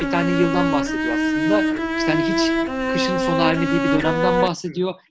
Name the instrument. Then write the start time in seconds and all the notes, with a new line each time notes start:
cello
0.00 C#4
0.86 D#4
1.77 E4
2.66 C4
3.55 C#4
4.02 B3